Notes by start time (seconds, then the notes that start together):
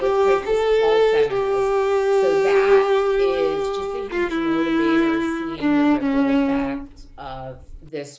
0.00 G4
0.45 A4
1.30 G4
4.11 F4
4.30 E4
5.59 D4
6.00 C#4